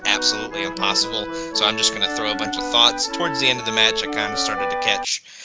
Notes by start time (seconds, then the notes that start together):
0.00 B2 D#4 F#4 B4
0.49 E3 E4 G#4
0.75 F#3 A4
0.99 G#3 B4
1.27 E3
1.50 A3 A4 C#5
1.99 D4 F#5
2.26 C#4
2.54 B3 B4
2.80 G5
3.02 C#4 E4 A4 A5
3.53 A3 A4 C#5
4.02 D4 D5 F#5
4.31 C#4
4.52 B3 B4 G5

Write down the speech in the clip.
absolutely impossible. So I'm just going to throw a bunch of thoughts. Towards the end of the match, I kind of started to catch